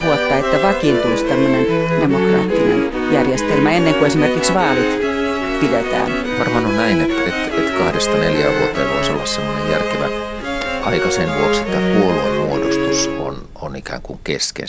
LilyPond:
<<
  \new Staff \with { instrumentName = "violin" } { \time 4/4 \tempo 4 = 144 g''4 e''4 d''4 c''4 | b'4 a'4 gis'4 fis'4 | b'4 cis''4 dis''8 e''8 fis''4 | e''2 dis''8 e''8 fis''4 |
gis''4 fis''4 e''4 dis''4 | fis''4 e''4 dis''2~ | dis''4 f''4 fis''4 f''4 | dis''2 cis''2 | }
  \new Staff \with { instrumentName = "violin" } { \time 4/4 d''4 c''4 b'4. a'8~ | a'8 gis'8 fis'4 b8 cis'8 dis'4 | gis'4 fis'2 gis'4~ | gis'4 fis'2 b'4~ |
b'4 cis''8 dis''8 gis'8 ais'8 c''4~ | c''4 cis''4 c''2~ | c''4 cis''2.~ | cis''4 c''4 gis'2 | }
  \new Staff \with { instrumentName = "viola" } { \time 4/4 g'2 f'8 e'4.~ | e'8. d'16 cis'8 dis'8 e'4 b4 | dis'4 cis'4 b8 cis'8 dis'4 | cis'2 b4. fis'8 |
e'4. dis'8 e'8 fis'8 gis'4 | a'4 gis'2.~ | gis'2 fis'4 gis'4 | ais'4 gis'8 fis'8 e'2 | }
  \new Staff \with { instrumentName = "cello" } { \time 4/4 b4 c'8 b8 a8 gis8 a4 | e4 fis4 gis8 ais8 b4 | gis4 ais4 b4 c'4 | cis'4 ais4 b8 cis'8 dis'4 |
e'4 ais8 c'8 cis'4 gis4 | dis4 cis'8 cis8 gis2~ | gis4 cis'8 c'8 ais4 gis4 | fis4 gis4 cis2 | }
>>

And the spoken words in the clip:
vuotta, että vakiintuisi tämmöinen demokraattinen järjestelmä ennen kuin esimerkiksi vaalit pidetään? Varmaan on näin, että, että, että kahdesta neljään vuoteen voisi olla semmoinen järkevä aika sen vuoksi, että puolueen muodostus on, on ikään kuin kesken.